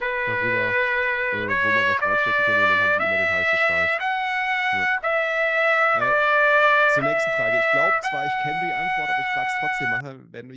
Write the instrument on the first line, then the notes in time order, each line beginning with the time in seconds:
trumpet
0.00 B4
1.48 C#5
2.00 D5
2.99 E5
4.00 F#5
5.02 E5
6.00 D5
7.01 E5
8.03 F#5